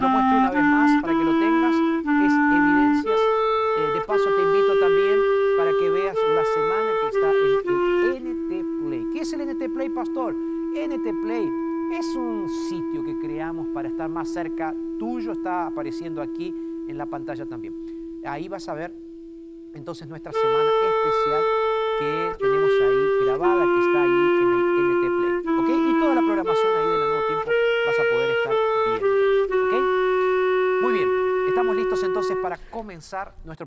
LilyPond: \new Staff \with { instrumentName = "clarinet" } { \time 4/4 \tempo 4 = 59 c'8 d'8 e'4 d'4 a'4 | g'2 a'4 g'8 f'8 | e'1~ | e'1~ |
e'1 | a'2 g'4 f'4~ | f'4 e'4 a'4 ais'4 | a'8 g'8 fis'2. | }